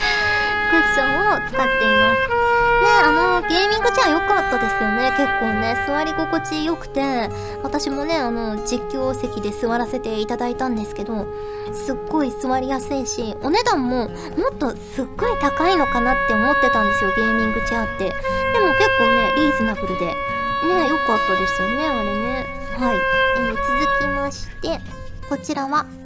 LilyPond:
\new Staff \with { instrumentName = "oboe" } { \time 4/4 \tempo 4 = 79 gis'2 c''4 ais'4~ | ais'8 gis'8 g'2.~ | g'4 gis'2.~ | gis'1~ |
gis'1 | cis''1 | c''2 cis''2~ | cis''2 c''4 cis''4 | }